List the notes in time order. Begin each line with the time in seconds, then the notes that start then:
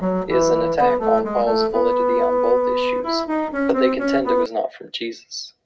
0.00 F#3
0.28 E3
0.78 B3
0.99 A3
1.24 G#3
1.45 A3
1.72 B3
3.03 E4
3.27 D#4
3.52 C#4
3.72 C4
3.98 C#4
4.24 B3